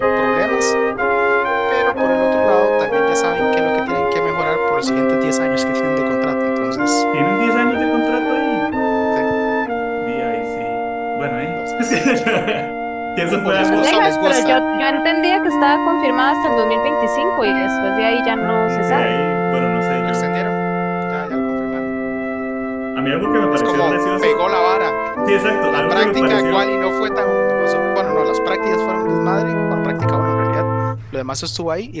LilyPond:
<<
  \new Staff \with { instrumentName = "trumpet" } { \time 4/4 \tempo 4 = 62 dis''4 f''8 g''8 gis''4 g''4 | f''4 e''2 f''4 | g''4 a''4 f''2~ | f''2 g''2 |
ais''2 g''4 f''4~ | f''2 e''2 | d''4 c''4 d''4 e''4 | d''4 c''4 b'4 a'4 | }
  \new Staff \with { instrumentName = "horn" } { \time 4/4 c''8 ais'8 gis'8 ais'8 c''4 ais'4 | gis'8 ais'8 c''2 ais'4~ | ais'4 a'4 ais'2~ | ais'1~ |
ais'4 d''4 c''2~ | c''1 | a'2 g'2~ | g'8 f'8 e'2. | }
  \new Staff \with { instrumentName = "trombone" } { \time 4/4 gis'8 g'8 f'4 dis'4 cis'8 dis'8 | f'4 g'2 f'4 | dis'8 d'8 dis'4 d'2~ | d'2 dis'2 |
f'2 e'4 a'4~ | a'2 g'2 | f'4 e'4 d'4 c'4 | b4. a4 gis8 c'4 | }
  \new Staff \with { instrumentName = "tuba" } { \time 4/4 c'4 cis'4 c'8 gis8 ais8 c'8 | cis'4 c'2 d'4 | dis'4 c'4 ais2~ | ais2 dis'2 |
d'4 ais4 c'4 f4~ | f2 c'2 | d'4 a4 b4 c'4 | g4 a4 e4 a,4 | }
>>